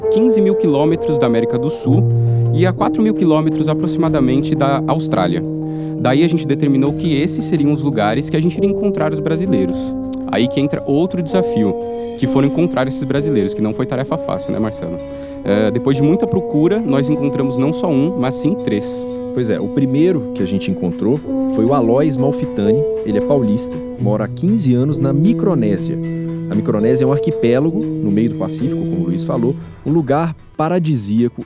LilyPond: \new Staff \with { instrumentName = "tuba" } { \time 4/4 \tempo 4 = 65 a4 ais4 ais,4 dis4~ | dis1~ | dis4~ dis16 g4 c'4 cis'8.~ | cis'16 ais4 c'4 gis4 cis'8.~ |
cis'8. b8 ais4 b4.~ b16~ | b2. c'4 | b8 a8 b4 b,4 e4~ | e4 a4 dis4 e4 | }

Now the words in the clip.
15 mil quilômetros da América do Sul e a 4 mil quilômetros aproximadamente da Austrália. Daí a gente determinou que esses seriam os lugares que a gente iria encontrar os brasileiros. Aí que entra outro desafio, que foram encontrar esses brasileiros, que não foi tarefa fácil, né, Marcelo? Uh, depois de muita procura, nós encontramos não só um, mas sim três. Pois é, o primeiro que a gente encontrou foi o Alois Malfitani. Ele é paulista, mora há 15 anos na Micronésia. A Micronésia é um arquipélago no meio do Pacífico, como o Luiz falou, um lugar paradisíaco.